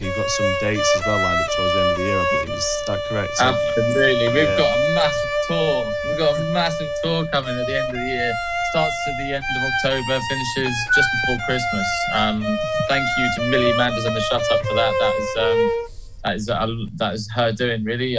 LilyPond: \new Staff \with { instrumentName = "violin" } { \time 4/4 \tempo 4 = 121 cis''4. d''8 e''4 d''4 | cis''4 d''2.~ | d''1~ | d''2. dis''4 |
f''2. g''4 | ais''4. gis''8 g''4 f''4~ | f''4 dis''4 f''4 d''4 | dis''4 d''8 c''4. ais'4 | }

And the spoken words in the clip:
You've got some dates as well lined up towards the end of the year, I believe. Is that correct? Absolutely. We've Yeah. got a massive tour. We've got a massive tour coming at the end of the year. Starts at the end of October, finishes just before Christmas. Um, thank you to Millie Manders and the Shut Up for that. That is um, that is uh, that is her doing really.